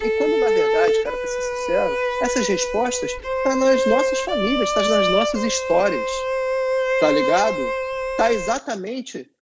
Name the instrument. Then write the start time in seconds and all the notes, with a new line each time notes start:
violin
0.00 A4
1.05 B4
3.23 C5
4.28 D5
5.34 C5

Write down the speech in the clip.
E quando, na verdade, cara, para ser sincero, essas respostas estão tá nas nossas famílias, estão tá nas nossas histórias, tá ligado? Tá exatamente